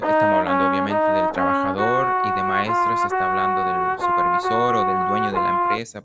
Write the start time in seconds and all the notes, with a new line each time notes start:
0.02 D#4
0.46 C#4
0.89 D#4
1.34 C#4
1.77 F#4
2.67 F4
3.10 F#4
4.00 F4
4.43 F#4
5.35 F4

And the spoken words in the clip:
estamos hablando obviamente del trabajador y de maestro se está hablando del supervisor o del dueño de la empresa